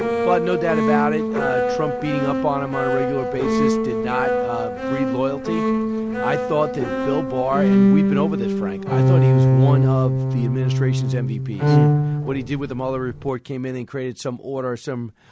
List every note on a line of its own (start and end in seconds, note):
0.00 0.67 A#3
0.67 1.35 A3
1.38 2.04 B3
2.04 2.71 C4
2.71 3.40 B3
3.42 4.08 A3
4.08 4.76 B3
4.76 5.45 C4
5.45 6.13 A3
6.13 6.81 B3
6.83 7.51 C4
7.51 8.87 G3
8.87 11.60 C3
11.60 12.28 D3